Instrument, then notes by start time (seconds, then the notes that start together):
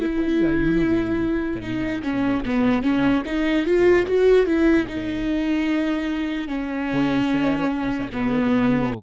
viola
0.00 E4
1.61 D#4
2.03 C#4
2.45 B3
2.82 C#4
3.25 D#4
3.65 F4
4.07 F#4
4.46 E4
4.87 D#4
6.48 C#4
8.12 B3